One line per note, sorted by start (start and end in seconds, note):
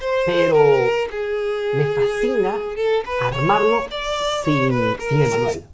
0.00 0.53 C5
0.53 1.08 A#4
1.10 2.76 G#4
2.76 3.04 A4
3.05 3.32 B4
3.32 3.87 C#5
3.90 4.43 D5
4.43 4.69 C#5
4.69 4.97 B4
4.99 5.54 A#4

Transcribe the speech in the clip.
pero me fascina armarlo sin, sin el manual.